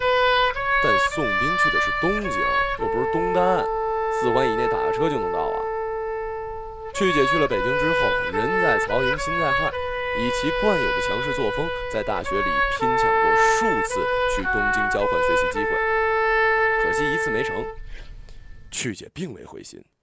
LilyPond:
\new Staff \with { instrumentName = "oboe" } { \time 4/4 \tempo 4 = 108 b'4 cis''4 d''2 | cis''4 a'2.~ | a'1~ | a'8 cis''4 b'4. a'4 |
b'8 cis''4 b'2~ b'8~ | b'2 cis''4 a'4~ | a'4 b'4 fis'4 b'4 | a'1 | }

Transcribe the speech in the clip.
但宋斌去的是东京，又不是东单，四环以内打个车就能到啊。曲姐去了北京之后，人在曹营心在汉，以其惯有的强势作风，在大学里拼抢过数次去东京交换学习机会，可惜一次没成。去姐并未灰心，